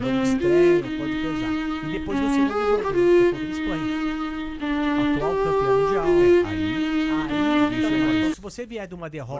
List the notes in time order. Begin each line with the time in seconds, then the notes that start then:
0.00 C4
0.40 F4
0.84 D#4
2.11 C#4
2.49 G#4
2.83 G4
2.94 F4
3.33 D#4
4.60 D4
5.20 G4
6.03 F4
6.44 D#4
7.29 D4
7.70 D#4